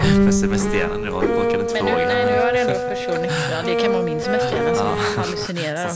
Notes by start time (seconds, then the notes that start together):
0.00 G3
0.61 G#3
1.25 A#3
1.82 B3
3.62 A#3
4.22 B3
4.55 A#3
4.85 G#3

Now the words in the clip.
Men semesterhjärnan nu or- orkar inte Men nu, fråga. nej, men... nu har det ändå försvunnit. Ja, det kan vara min semesterhjärna som Ja. hallucinerar Som också.